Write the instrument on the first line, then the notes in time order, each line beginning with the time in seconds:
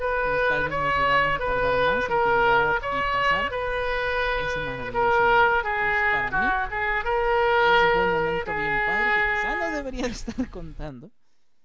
oboe
0.00 B4
0.70 C#5
1.39 B4
2.09 A#4
2.82 C#5
3.50 B4
4.93 A#4
5.63 G#4
6.31 F#4
6.71 G#4
7.04 A#4
8.46 G#4